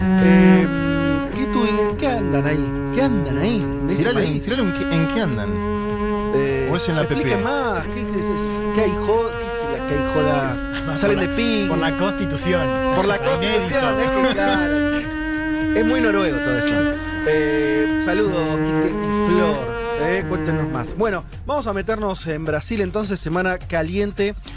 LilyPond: \new Staff \with { instrumentName = "cello" } { \time 4/4 \tempo 4 = 92 fis4 cis'4 gis4 cis4~ | cis2. cis'4 | gis2 ais2 | gis2 ais4 c'4 |
cis'2. c'4 | ais4 c'4 d'4 dis'4~ | dis'4 d'4 dis'2 | dis4 gis4 ais4 dis4 | }